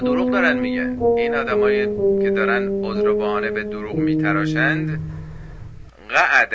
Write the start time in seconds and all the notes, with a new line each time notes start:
0.00 B3
1.00 A#3
1.48 G#3
1.97 G3
2.93 G#3
3.93 D#3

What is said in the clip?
دروغ دارن میگن. این آدمایی که دارن عذر بهانه به دروغ میتراشند قعد